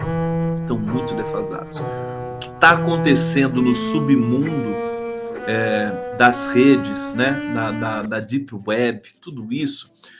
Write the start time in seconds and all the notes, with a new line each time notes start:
0.00 E3
0.90 D#3
1.78 B2
2.69 E3
3.56 A3
4.47 A#3
5.37 B3
6.29 C#4
7.15 D4